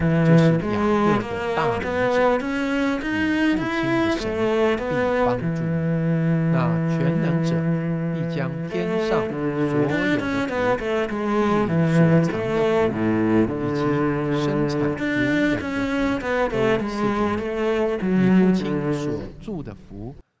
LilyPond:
\new Staff \with { instrumentName = "cello" } { \time 4/4 \tempo 4 = 100 e4 gis4 ais4 b4 | cis'4 dis'4 e'4 a4 | b4 e2.~ | e2~ e8 a4 d8~ |
d8 d'8 cis'8 b8 a8 gis4 e8~ | e8 a4 a,4 d4.~ | d4 d'4 cis'4 b8 a8 | gis4 a4 fis4 d4 | }